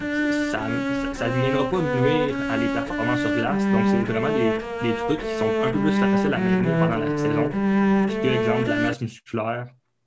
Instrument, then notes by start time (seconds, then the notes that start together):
cello
0.00 D4
0.58 C#4
1.16 C4
1.74 B3
2.29 C#4
2.89 D4
3.48 G3
4.06 A3
4.60 A#3
5.21 A3
5.73 G3
6.36 F#3
6.63 E3
6.93 D3
7.52 G3
8.08 A3
8.66 D4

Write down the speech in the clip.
ça ne viendra pas nuire à les performances sur glace. Donc, c'est vraiment des, trucs qui sont un peu plus faciles à maintenir pendant la saison que, exemple, la masse musculaire,